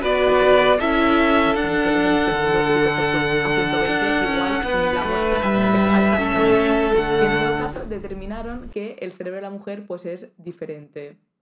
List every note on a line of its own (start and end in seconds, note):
0.00 0.79 B3
0.00 0.77 F#4
0.00 0.78 B4
0.00 0.79 D5
0.79 1.55 C#4
0.79 1.57 E4
0.79 4.63 A4
0.79 1.55 E5
1.55 2.31 D4
1.55 6.18 D4
1.55 5.40 F#5
2.31 3.85 D3
3.87 4.23 D4
4.23 4.62 C#4
4.63 5.01 B3
4.63 6.17 B4
5.03 5.42 A3
5.41 6.17 G3
5.41 6.95 E5
6.17 6.94 A3
6.17 6.92 C#4
6.17 7.71 A4
6.92 7.73 D3
6.92 7.69 A3
6.92 7.72 F#5